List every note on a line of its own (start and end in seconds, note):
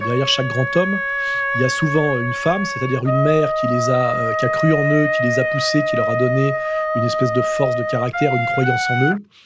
0.00 3.03 C#5
3.05 8.12 D#5
8.12 8.62 F5
8.62 9.13 F#5